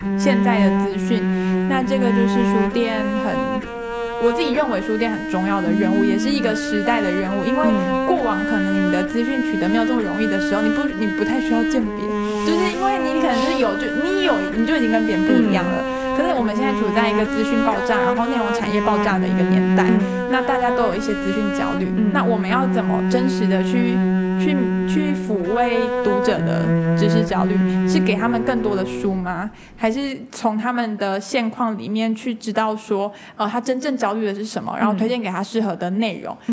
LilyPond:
\new Staff \with { instrumentName = "cello" } { \time 4/4 \tempo 4 = 66 g4 fis4 g4 c'4 | ais4 dis'2 d'4 | c'4 d'4 dis'4 d'4 | dis'4 gis4 c'4 d'4 |
dis'4 c'4 gis4 cis'8 b8 | ais8 gis8 fis4 b4 cis'4 | fis1 | b4 e4 fis4 b,4 | }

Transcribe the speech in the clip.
现在的资讯，那这个就是书店很，我自己认为书店很重要的任务，也是一个时代的任务。因为过往可能你的资讯取得没有这么容易的时候，你不你不太需要鉴别，就是因为你可能就是有就你有你就已经跟别人不一样了。可是我们现在处在一个资讯爆炸，然后内容产业爆炸的一个年代，那大家都有一些资讯焦虑，那我们要怎么真实的去去去抚慰读者的？知识焦虑是给他们更多的书吗？还是从他们的现况里面去知道说，呃，他真正焦虑的是什么，然后推荐给他适合的内容。